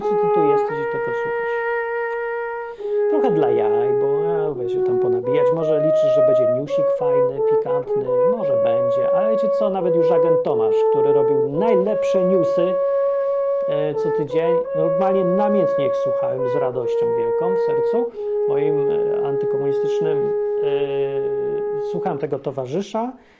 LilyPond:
\new Staff \with { instrumentName = "horn" } { \time 4/4 \tempo 4 = 86 gis'4 ais'2. | gis'2~ gis'8 fis'4 b'8 | dis''4. cis''8 b'8 a'8 b'16 gis'16 b'8 | cis''2 b'4 a'4~ |
a'8 b'8 cis''2. | a'8 b'8 cis''2~ cis''8 b'8 | ais'2 gis'2~ | gis'1 | }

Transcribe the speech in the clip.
co ty tu jesteś i tego słuchasz. Trochę dla jaj, bo ja lubię się tam ponabijać. Może liczysz, że będzie newsik fajny, pikantny, może będzie, ale wiecie co, nawet już agent Tomasz, który robił najlepsze newsy e, co tydzień, normalnie namiętnie ich słuchałem z radością wielką w sercu moim e, antykomunistycznym. Yy, słuchałem tego towarzysza